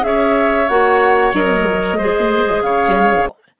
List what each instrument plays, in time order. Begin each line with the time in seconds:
0.00 bassoon C#4, clarinet G#4, oboe C#5, flute E5
0.68 bassoon A#3, clarinet F#4, flute F#5
1.33 bassoon F#3, clarinet A#4, flute D#5
1.97 bassoon G#3, clarinet G#4, oboe C5
2.62 bassoon C#3, oboe C#5, flute F5